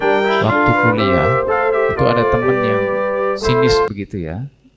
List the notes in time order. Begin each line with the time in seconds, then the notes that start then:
0.00 G3 D4 A#4 G5
0.24 E4
0.47 D4 F4 A4 F5
0.74 B4
0.97 C4 G4 C5 E5
1.21 A#3
1.46 A3 A4 F5
1.72 G4 E5
1.96 A#3 F4 D5
2.19 A3 C5
2.41 G3 G4 B4
3.40 A3 E4 A4 C5
3.66 F4